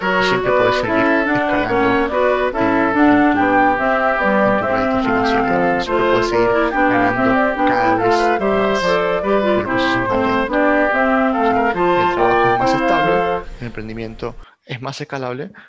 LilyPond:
<<
  \new Staff \with { instrumentName = "flute" } { \time 4/4 \tempo 4 = 143 cis''4 d''4 e''4 fis''4~ | fis''4 d''4 e''4 fis''4 | g''4 e''4 d''4 e''4 | f''2 c''4 d''4 |
g''8 f''8 e''8 d''8 g''4 f''4 | e''4 d''2 c''4~ | c''4 d''4 e''4 f''4 | a''4 g''4. f''4. | }
  \new Staff \with { instrumentName = "oboe" } { \time 4/4 ais'4 b'4 a'4. b'8 | cis''4 b'4 a'2 | g'1 | f'8 g'8 a'4 c''4 ais'4 |
g'2. a'8 b'8 | c''2 b'4 g'4 | c''4 g'2 a'8 ais'8 | c''4 d''4 c''2 | }
  \new Staff \with { instrumentName = "clarinet" } { \time 4/4 fis'2 e'4 d'4 | cis'4 fis'4 e'4 d'4~ | d'4 c'4 g4 c'4~ | c'2 f'4. e'8 |
d'4 c'4 d'8 e'8 f'4 | g'4 a'4 g'8 f'8 e'4 | c'4 d'4 c'2 | f'2 e'4 a'4 | }
  \new Staff \with { instrumentName = "bassoon" } { \time 4/4 fis4 b4 cis'4 d'4 | ais4 b4 cis'4 d'4 | b4 c'4 b4 c'4 | a4 f4 a4 ais4 |
b4 c'4 b4 a4 | g4 f4 g4 c4 | a4 b4 c'4 a4 | f4 ais4 c'4 f4 | }
>>